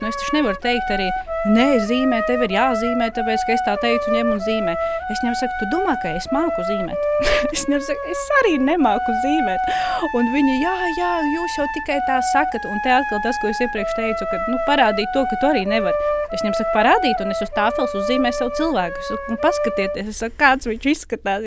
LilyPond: \new Staff \with { instrumentName = "flute" } { \time 4/4 \tempo 4 = 96 cis''4 fis''4 e''4 dis''4 | e''4 fis''4 d''4 e''4 | fis''2 e''4 d''4 | cis''2 fis''2 |
a''2. fis''4 | gis''2 e''2 | fis''4 d''4 e''4 fis''8 e''8 | d''2 cis''4 d''4 | }